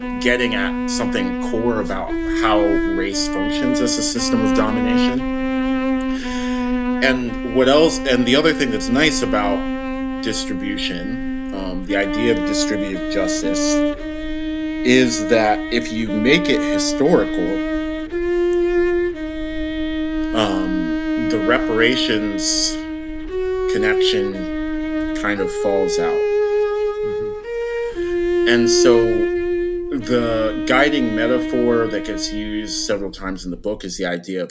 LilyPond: \new Staff \with { instrumentName = "viola" } { \time 4/4 \tempo 4 = 58 b2 e'4 d'4 | c'8 b8 c'4 b4 c'4~ | c'2.~ c'8 d'8~ | d'8 dis'8 d'8 dis'2 d'8~ |
d'8 dis'4 f'4 dis'4.~ | dis'2~ dis'8 fis'4 dis'8~ | dis'8 gis'2 ais'8 f'4~ | f'4 dis'2. | }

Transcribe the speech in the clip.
getting at something core about how race functions as a system of domination and what else? And the other thing that's nice about distribution, um, the idea of distributive justice, is that if you make it historical, um, the reparations connection kind of falls out. Mm-hmm. And so the guiding metaphor that gets used several times in the book is the idea of